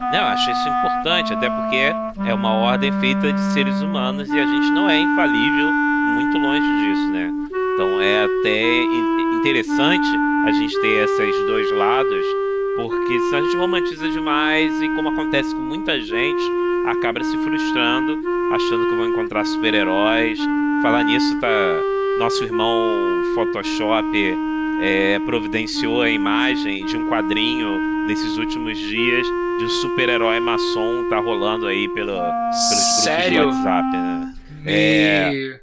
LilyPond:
\new Staff \with { instrumentName = "clarinet" } { \time 4/4 \tempo 4 = 56 b4 a4 g2 | d'2. fis'4 | e'4 d'4 g'2 | f'4 dis'2 f'4 |
dis'4 f'4 dis'4 d'4 | g'4 f'4 dis'2 | d'4 dis'2 f'4~ | f'2 ais4 c'4 | }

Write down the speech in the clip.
Não, acho isso importante, até porque é uma ordem feita de seres humanos e a gente não é infalível, muito longe disso, né? Então é até interessante a gente ter esses dois lados, porque senão a gente romantiza demais e, como acontece com muita gente, acaba se frustrando, achando que vão encontrar super-heróis. Falar nisso, tá. Nosso irmão Photoshop é, providenciou a imagem de um quadrinho nesses últimos dias de um super-herói maçom tá rolando aí pelo, pelos grupos Sério? do WhatsApp, né? Me... É.